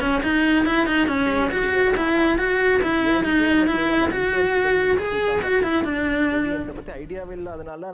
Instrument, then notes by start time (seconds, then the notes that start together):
cello
0.00 C#4
0.23 D#4
0.65 E4
0.86 D#4
1.07 C#4
1.51 F#4
1.96 E4
2.38 F#4
2.82 E4
3.24 D#4
3.67 E4
4.11 F#4
4.98 G#4
5.42 F#4
5.63 E4
5.84 D4